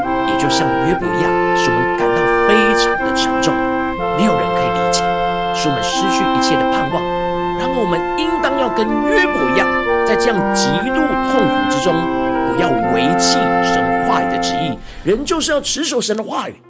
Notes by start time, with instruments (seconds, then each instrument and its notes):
0.00 bassoon C3, clarinet E4, oboe C5, flute G5
0.48 oboe A#4
0.98 bassoon F3, clarinet F4, oboe A4, flute A5
1.97 bassoon A#3, oboe D5, flute G5
2.98 bassoon C4, clarinet E4, oboe C5
3.96 bassoon F3, clarinet A4, flute F5
5.90 bassoon C4, clarinet E4, flute G5
6.88 bassoon F3, clarinet F4, flute A5
7.88 bassoon F4
8.37 bassoon E4
8.85 bassoon D4, oboe D5
9.35 bassoon C4
9.84 bassoon A#3, flute G5
10.33 bassoon G3, oboe A#4
10.84 bassoon C4, oboe C5
11.31 clarinet D4
11.81 bassoon C3, clarinet E4
12.32 oboe A#4
12.55 flute F5
12.80 bassoon F3, clarinet C4, oboe A4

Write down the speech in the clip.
也就像约伯一样，使我们感到非常的沉重，没有人可以理解，使我们失去一切的盼望。然而，我们应当要跟约伯一样，在这样极度痛苦之中，不要违弃神话语的旨意，人就是要持守神的话语。